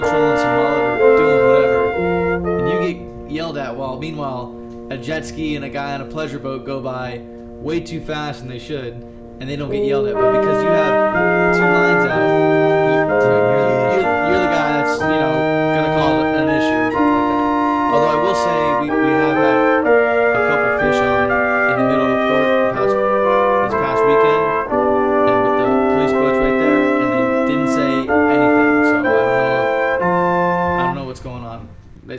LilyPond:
<<
  \new Staff \with { instrumentName = "trumpet" } { \time 4/4 \tempo 4 = 62 f''2~ f''8 dis''8 d''4~ | d''1~ | d''2~ d''8 dis''4 f''8~ | f''8 g''4 f''2 g''8~ |
g''4 gis''8 ais''2 g''8~ | g''8 f''4 g''8 f''8 dis''4 d''8~ | d''8 c''4 d''4 e''4.~ | e''4 f''4 g''4 a''4 | }
  \new Staff \with { instrumentName = "horn" } { \time 4/4 ais'4 c''4 ais'8 a'8 ais'4~ | ais'1~ | ais'2.~ ais'8 gis'8~ | gis'8 g'4 c''4 ais'4.~ |
ais'2~ ais'8 d''4 ais'8 | c''8 d''2~ d''8 c''8 b'8~ | b'8 a'4 g'2~ g'8 | e'4 a'4 c''2 | }
  \new Staff \with { instrumentName = "trombone" } { \time 4/4 d'4 c'4 f'2~ | f'1~ | f'2~ f'8 dis'4. | d'8 dis'2 d'4 dis'8~ |
dis'4. f'2 g'8 | a'8 ais'8 gis'8 g'2~ g'8 | f'8 e'4 d'4. c'4~ | c'4 d'4 e'4 f'4 | }
  \new Staff \with { instrumentName = "tuba" } { \time 4/4 ais4 a4 f4 ais4~ | ais1~ | ais2 gis8 g4 f8~ | f8 dis4 gis4 ais4 dis8~ |
dis8 dis'4 d'4 ais4 dis'8~ | dis'8 ais4 b4 c'4 g8~ | g8 a4 b4 c'4 d'8 | c'4 d'4 a4 f4 | }
>>